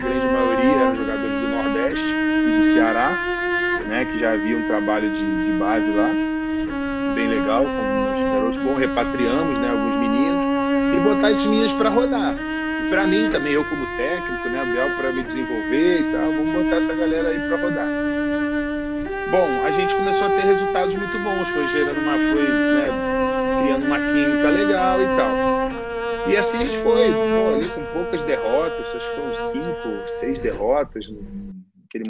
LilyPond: \new Staff \with { instrumentName = "cello" } { \time 4/4 \tempo 4 = 63 c'4 cis'4 dis'4 f'4 | dis'2. cis'4 | c'4 cis'2.~ | cis'4 dis'4 f'2 |
dis'2 d'2 | g'2 f'4 dis'8 d'8 | c'4 d'4 c'4 ais4 | a4 ais2. | }